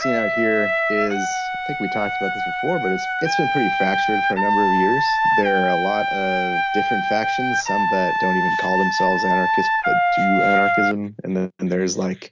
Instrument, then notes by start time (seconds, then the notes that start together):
trumpet
0.00 E5
1.10 F#5
3.25 G5
4.36 A5
5.44 G5
7.65 A5
9.83 F5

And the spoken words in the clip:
scene out here is. I think we talked about this before, but it's it's been pretty fractured for a number of years. There are a lot of different factions. Some that don't even call themselves anarchists, but do anarchism, and then and there's like